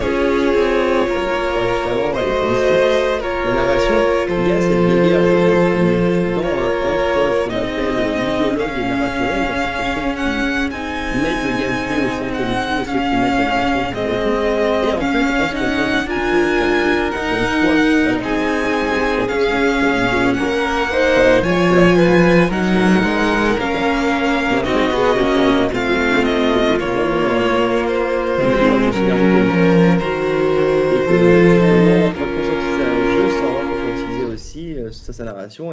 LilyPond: <<
  \new Staff \with { instrumentName = "violin" } { \time 4/4 \tempo 4 = 56 cis''2 dis''4 cis''4 | c''2 cis''4 dis''4 | f''4. fis''8 gis''4. fis''8 | f''4 dis''4 f''8 fis''8 gis''4 |
fis''4 gis''4 f''4 fis''4 | gis''4 fis''4 f''4 dis''4 | f''8 dis''8 cis''4 c''4 ais'4 | c''2 ais'2 | }
  \new Staff \with { instrumentName = "violin" } { \time 4/4 gis'4 ais'4 c''4 ais'4 | a'2 ais'4 gis'4~ | gis'1~ | gis'2. ais'4~ |
ais'4 gis'2 ais'8 c''8 | cis''8 b'8 ais'2 fis'4 | f'2. ais'4~ | ais'4 a'4 f'2 | }
  \new Staff \with { instrumentName = "viola" } { \time 4/4 f'2 fis'4 f'4~ | f'2. dis'4 | cis'2 dis'2 | cis'4 gis4 cis'8 dis'8 f'4 |
dis'2 cis'4. dis'8 | f'4 dis'4 cis'4 dis'16 gis'16 cis'8 | c'4 ais4. c'8 cis'4 | fis'4 f'8 dis'8 cis'2 | }
  \new Staff \with { instrumentName = "cello" } { \time 4/4 cis'8 c'8 ais4 a4 ais4 | f2 ais4 c'4 | cis'2 c'2 | cis'4 c'4 cis'4 d'4 |
dis'4 c'4 cis'4 ais4 | f4 fis8 gis8 ais4 c'16 b16 ais8 | a4 ais4. gis8 fis8 f8 | dis4 f4 ais2 | }
>>